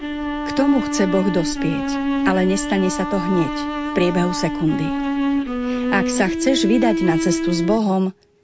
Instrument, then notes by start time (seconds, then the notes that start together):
viola
0.00 D4
1.55 C#4
2.33 D4
4.67 C#4
5.46 B3
6.25 E4